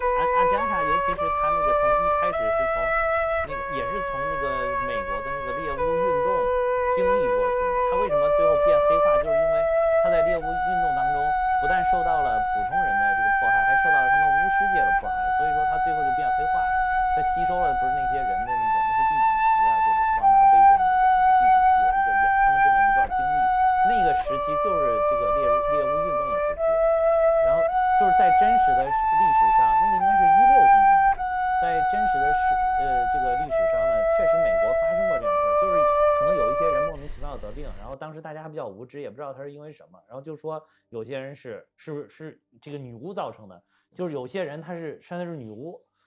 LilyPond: \new Staff \with { instrumentName = "flute" } { \time 4/4 \tempo 4 = 52 b'8 cis''8 d''4 e''4 cis''4~ | cis''4 b'2 d''4 | e''4 fis''2 g''4~ | g''4 fis''2. |
a''4. g''8 fis''4 g''4 | fis''4 d''2 e''4 | fis''4 a''4 g''4 fis''4~ | fis''4 e''4. d''4. | }